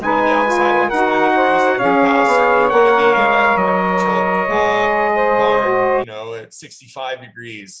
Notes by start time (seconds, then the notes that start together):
0.00 G#3 D#4 B4 G#5
0.45 F4
0.86 D#4 A#4 F#5
0.93 F#4
1.35 C5
1.76 C#4 G#4 C#5 F5
2.26 B3
2.69 A#3 A#4 F#5
3.14 G#3 F5
3.56 F#3 D#5
4.47 G#3 G#4
5.14 C5
5.60 F#4